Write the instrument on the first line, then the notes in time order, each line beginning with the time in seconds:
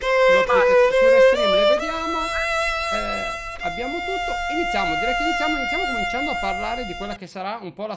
violin
0.01 C5
0.46 B4
0.90 C5
1.34 D5
1.79 E5
3.59 F5